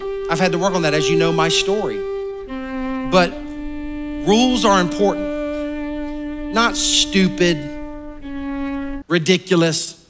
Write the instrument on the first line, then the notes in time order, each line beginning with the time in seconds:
viola
0.00 G4
2.47 C4
3.30 D4
8.20 C#4